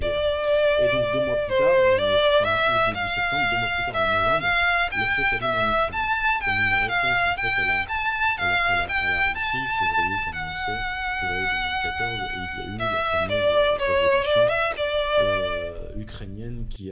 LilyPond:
\new Staff \with { instrumentName = "violin" } { \time 4/4 \tempo 4 = 122 d''2. c''4 | d''4 e''4 f''2 | e''4 f''4 g''4 e''4 | a''4 g''4 f''4 g''4 |
a''4 f''4 g''4 a''4~ | a''4 fis''2.~ | fis''2 e''4 d''4 | cis''4 d''8 e''8 d''2 | }